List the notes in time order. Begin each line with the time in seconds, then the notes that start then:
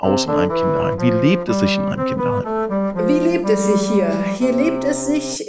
0.03 C3
0.26 D3
0.48 E3
0.97 F3
1.46 G3
1.96 C4
2.17 B3
2.44 A3
2.69 G3
2.94 F3
3.42 G3
4.38 C3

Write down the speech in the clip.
aus in einem Kinderheim? Wie lebt es sich in einem Kinderheim? Wie lebt es sich hier? Hier lebt es sich